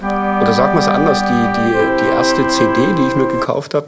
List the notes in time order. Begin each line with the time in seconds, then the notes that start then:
0.00 G3 B3 G4 D5
1.72 C3 E4 C5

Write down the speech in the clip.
oder sag mal es anders, die, die, die erste CD, die ich mir gekauft habe,